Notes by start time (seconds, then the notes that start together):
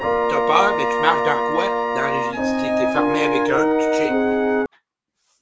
0.00 A#3 F4 D5 A#5
2.32 C4 D#4 D#5 G#5
2.93 D4 F4 A#4
3.49 D#4 F#5
4.08 C4 G#4